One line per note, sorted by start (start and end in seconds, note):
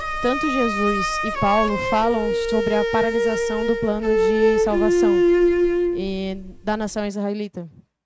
0.00 1.35 D#5
1.35 1.68 C#5
1.68 2.02 C5
2.02 4.02 A#4
4.02 4.69 A4
4.71 6.06 F4